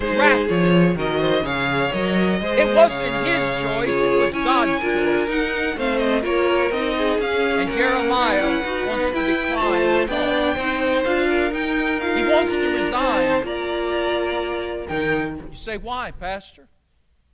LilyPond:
<<
  \new Staff \with { instrumentName = "violin" } { \time 4/4 \tempo 4 = 125 c''4 cis''4 dis''4 f''4 | dis''2 f''2 | cis''4 gis''2 fis''4 | f''8 dis''8 cis''4 dis''4 f''4 |
fis''2. g''4 | a''4 g''2 f''4 | g''4 f''4 ais''4 a''4 | ais''2. g''4 | }
  \new Staff \with { instrumentName = "violin" } { \time 4/4 gis'2 ais'8 c''8 cis''4~ | cis''4 c''4 cis''2 | gis'4 cis''4 ais'2 | c''4 ais'4. gis'4. |
ais'4 b'2. | c''4 d''4 c''4. ais'8~ | ais'2. c''4 | d''2. ais'4 | }
  \new Staff \with { instrumentName = "viola" } { \time 4/4 dis'4 f'4 fis'4 gis'4 | ais'4 gis'2. | f'4 e'4 f'4 dis'4 | c'4 f'4 dis'4 cis'4~ |
cis'4 dis'8 e'8 fis'8 dis'8 e'4 | f'4 d'4 dis'4 f'4 | dis'4 f'2 dis'4 | f'2. dis'4 | }
  \new Staff \with { instrumentName = "cello" } { \time 4/4 gis4 f4 dis4 cis4 | fis4 gis4 cis2~ | cis4 cis'4 d'4 dis'4 | a4 ais4 c'4 cis'4 |
ais4 b8 cis'8 dis'8 b8 e'4 | a4 b4 c'4 d'4 | dis'2 d'4 c'4 | ais2. dis4 | }
>>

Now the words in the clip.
drafted to be a prophet. It wasn't his choice, it was God's choice. And Jeremiah wants to decline the call. He wants to resign. You say, why, Pastor?